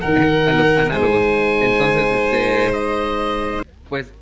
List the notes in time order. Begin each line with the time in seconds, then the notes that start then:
0.00 D#3 D#4 A#4 F#5
0.90 G#3 C5 G#5
2.72 D#5